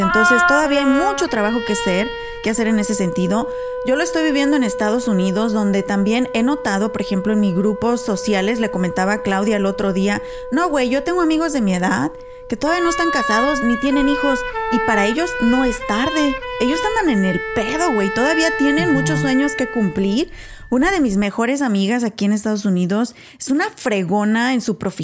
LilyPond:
\new Staff \with { instrumentName = "oboe" } { \time 4/4 \tempo 4 = 95 f'4 cis'4 ais'2 | b'1~ | b'1~ | b'1~ |
b'1 | cis''2 b'4 a'4 | b'4 c''4 b'4 a'4~ | a'1 | }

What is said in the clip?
Entonces, todavía hay mucho trabajo que hacer, que hacer en ese sentido. Yo lo estoy viviendo en Estados Unidos, donde también he notado, por ejemplo, en mis grupos sociales, le comentaba a Claudia el otro día, no, güey, yo tengo amigos de mi edad que todavía no están casados ni tienen hijos y para ellos no es tarde. Ellos andan en el pedo, güey. Todavía tienen muchos sueños que cumplir. Una de mis mejores amigas aquí en Estados Unidos es una fregona en su,